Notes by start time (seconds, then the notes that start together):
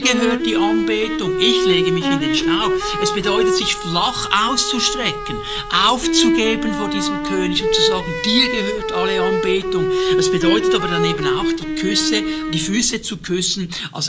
0.02 B3
0.39 E4
1.02 D#4
1.21 F#4
2.01 C#4
2.19 D#4
2.41 E4
2.61 F#4
2.79 G#4
3.23 F#4
3.60 G#4
6.02 E4
6.42 D4
7.59 A4
7.99 B4
8.78 A4
9.61 F#4
10.40 E4
10.59 F#4
10.78 G#4
11.19 F#4
11.40 E4
11.61 D#4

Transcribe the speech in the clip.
gehört die Anbetung, ich lege mich in den Staub. Es bedeutet, sich flach auszustrecken, aufzugeben vor diesem König und zu sagen, dir gehört alle Anbetung. Es bedeutet aber dann eben auch die Küsse, die Füße zu küssen als